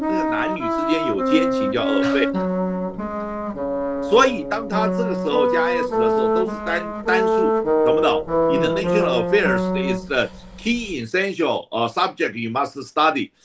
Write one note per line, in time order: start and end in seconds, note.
0.00 0.59 D#4
0.59 1.16 E4
1.16 1.75 C4
1.76 2.33 C#4
2.33 2.91 F#3
2.97 3.53 G#3
3.53 4.71 C#3
4.71 5.29 F#3
5.29 5.88 B3
5.90 6.45 A3
6.45 7.04 G#3
7.05 7.63 A3
7.63 8.22 D#3
8.26 8.82 E3
8.82 9.41 F3
9.43 10.02 F#3